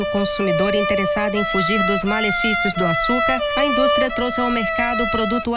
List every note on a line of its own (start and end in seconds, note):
0.00 1.34 D5
1.34 2.02 E5
2.05 2.74 F5
2.74 3.38 E5
3.38 4.07 D5
4.09 5.45 E5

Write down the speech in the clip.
o consumidor interessado em fugir dos malefícios do açúcar, a indústria trouxe ao mercado o produto